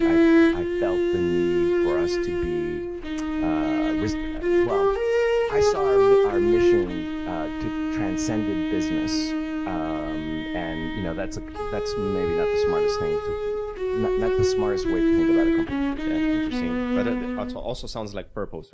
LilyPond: \new Staff \with { instrumentName = "viola" } { \time 4/4 \tempo 4 = 109 e'4 f'2.~ | f'4. dis'2~ dis'8 | f'8 g'8 ais'4 gis'8 g'4 f'8~ | f'8 dis'2.~ dis'8~ |
dis'1~ | dis'4 gis'2.~ | gis'4 fis'2 e'4~ | e'8 cis'8 dis'4 b2 | }